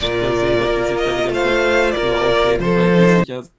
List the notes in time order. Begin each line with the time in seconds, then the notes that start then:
0.00 A#2 F4 A#4 D5
0.66 A#3
0.97 D#5
1.29 A3 C5 F5
1.91 A#3 A#4 D5
2.59 F3 A4 C5
2.94 D#4